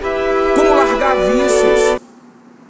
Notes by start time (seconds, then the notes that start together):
0.00 E4 G4 B4 E5
0.99 B3 F#4 D5
1.47 A4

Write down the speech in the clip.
como largar vícios.